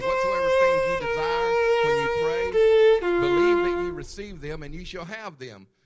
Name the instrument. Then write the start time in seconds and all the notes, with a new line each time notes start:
violin
0.00 C5
1.00 A#4
2.52 A4
3.01 F4